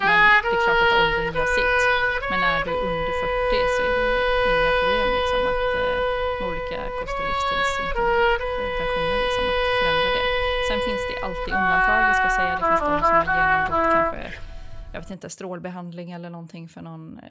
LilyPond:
\new Staff \with { instrumentName = "oboe" } { \time 4/4 \tempo 4 = 136 gis'4 ais'2 b'4~ | b'4 cis''4 b'2~ | b'1~ | b'1 |
cis''2 ais'4 b'4~ | b'1~ | b'2 fis'2~ | fis'8 e'8 d'8 e'8 fis'4 e'4 | }